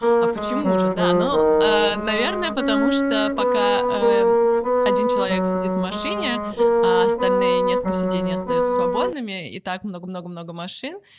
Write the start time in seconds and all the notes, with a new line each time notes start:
0.01 A#3
0.35 G#3
0.63 F#3
0.96 F3
1.31 D#3
1.91 G#3
2.55 C#4
3.36 B3
3.99 A#3
4.62 B3
5.28 F#3
5.89 G#3
6.56 A#3
7.17 B3
7.84 F#3
8.45 B3